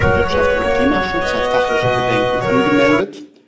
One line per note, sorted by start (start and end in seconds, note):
0.00 0.30 F#3
0.00 2.88 F#4
0.00 0.28 A#4
0.00 1.21 C#5
0.30 0.60 G#3
0.30 0.61 B4
0.61 0.92 A#3
0.61 1.50 C#5
0.92 1.22 F#3
1.21 1.82 B3
1.21 2.40 D#5
1.50 1.66 B4
1.68 1.81 A#4
1.81 2.42 B2
1.81 2.42 B4
2.40 3.01 F#3
2.40 3.01 A#4
2.40 3.01 C#5
2.90 3.01 E4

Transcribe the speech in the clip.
für Wirtschaft und Klimaschutz hat fachliche Bedenken angemeldet